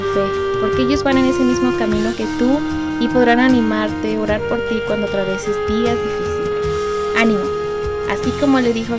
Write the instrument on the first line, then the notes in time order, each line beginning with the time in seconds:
clarinet
0.00 G4
1.06 F4
2.18 D#4
4.36 A#4
5.42 G#4